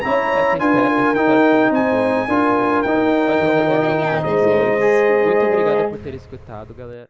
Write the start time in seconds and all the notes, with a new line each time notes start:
0.00 C#4 E4 C#5 A#5
0.58 D4 F4 B4 G#5
0.88 A#4
1.14 D#4 G5
1.69 C4 C5 G#5
2.27 D4 F4 A#4
2.82 D#4 G5
3.38 D#3
4.22 G#3 C5 D#5
4.80 G#4